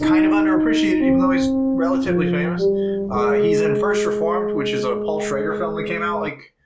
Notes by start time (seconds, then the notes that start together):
0.00 D#4
1.00 C4
2.05 F3
2.57 G3
3.13 G#3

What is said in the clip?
kind of underappreciated, even though he's relatively famous. Uh, he's in First Reformed, which is a Paul Schrader film that came out like